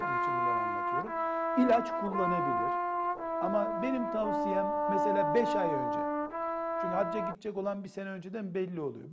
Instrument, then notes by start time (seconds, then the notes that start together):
trombone
0.00 F4
1.05 E4
2.13 F4
3.17 E4
4.21 D4
6.30 E4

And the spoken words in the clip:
Onun için bunları anlatıyorum. İlaç kullanabilir. Ama benim tavsiyem mesela 5 ay önce çünkü hacca gidecek olan bir sene önceden belli oluyor.